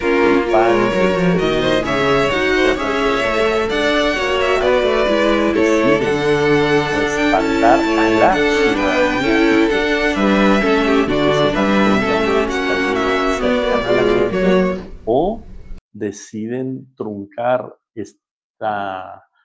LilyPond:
<<
  \new Staff \with { instrumentName = "violin" } { \time 4/4 \tempo 4 = 130 ais'4 cis''2 dis''4 | e''4 fis''4 e''2 | fis''4. e''8 d''2 | cis''4 fis''2~ fis''8 g''8 |
a''2 fis''4 g''4~ | g''4 fis''4 e''2 | d''4 e''2 fis''4 | e''4 d''2 cis''4 | }
  \new Staff \with { instrumentName = "violin" } { \time 4/4 f'4 ais'2~ ais'8 c''8 | cis''4. c''8 cis''2 | d''4 cis''4 b'2 | a'1~ |
a'4 cis''4 a'4 b'4 | a'2 b'4 a'8 g'8 | fis'4 b'4 a'8 g'8 fis'4~ | fis'2 f'4 fis'4 | }
  \new Staff \with { instrumentName = "viola" } { \time 4/4 cis'4 f'4 fis'2 | gis'4 fis'4 gis'4 a'4~ | a'4 fis'2 e'4~ | e'4 d'2. |
e'2 d'2 | e'4 d'2 cis'4 | d'2 cis'2~ | cis'4 b8 ais8 gis4 ais4 | }
  \new Staff \with { instrumentName = "cello" } { \time 4/4 ais4. gis8 fis8 f8 dis4 | cis4 dis'4 cis'4 a4 | d'4 ais4 b8 a8 gis4 | a4 d2 d'4 |
cis'4 a4 d'8 cis'8 b4 | cis'4 d'4 g4 a4 | d4 g4 a4 ais4~ | ais4 b4 b,4 fis4 | }
>>